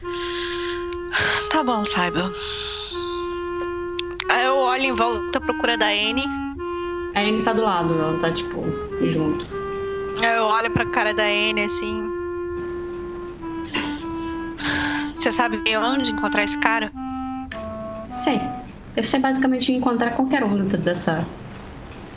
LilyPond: \new Staff \with { instrumentName = "clarinet" } { \time 4/4 \tempo 4 = 103 f'2 gis'2~ | gis'4 f'2~ f'16 fis'8.~ | fis'16 f'4 dis'4 cis'4 f'8.~ | f'16 fis'4 f'4. gis'8 g'8 f'16~ |
f'16 g'2 f'4.~ f'16~ | f'2. e'8 d'8 | e'4 d'4 e'4 d'4~ | d'4 c'4 a4 b4 | }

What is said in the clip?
Tá bom, saiba. Eu olho em volta à procura da Anne. A Amy tá do lado, ela tá, tipo, junto. Eu olho pra cara da Anne assim. Você sabe onde encontrar esse cara? Sei. Eu sei basicamente encontrar qualquer um dentro dessa